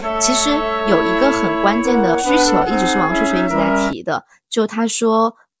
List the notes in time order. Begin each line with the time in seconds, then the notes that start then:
0.00 A3 A4 C#5 E5
0.86 E4
1.82 A#3 F#5
2.22 B3 D4 B4
2.46 A4
2.65 C4 D#4 G#4
3.07 C#4 E4 E5
3.27 D#4
3.49 G3 C#4 A#4